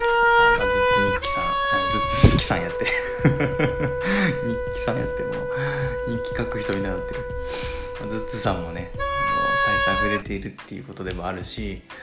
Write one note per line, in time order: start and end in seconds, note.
0.00 0.58 A#4
0.58 1.18 B4
1.21 2.39 C#5
2.39 8.98 B4
8.98 10.18 C#5